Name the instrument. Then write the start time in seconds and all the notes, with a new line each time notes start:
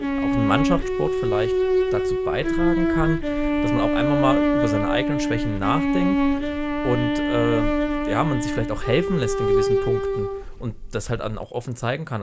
viola
0.00 C#4
0.81 F#4
2.43 E4
3.21 D4
5.61 C#4
6.40 D4
8.81 G4